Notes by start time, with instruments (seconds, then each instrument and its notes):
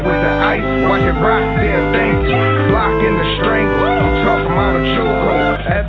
0.00 bassoon B3, clarinet D4, horn D5, trumpet G5
0.58 clarinet C4, bassoon C4, horn G4, trumpet E5
1.11 bassoon A3, horn A4, trumpet F5
1.67 bassoon B3, clarinet D4, horn G4
2.22 clarinet C4, bassoon C4, trumpet E5
2.52 clarinet D4, trumpet D5
2.77 bassoon A3, clarinet E4, horn A4, trumpet C5
3.34 bassoon B3, clarinet D4, horn G4, trumpet D5
3.89 trumpet F5
4.45 bassoon C4, clarinet C4, trumpet E5
5.02 bassoon A3, horn C5, trumpet F5
5.29 clarinet D4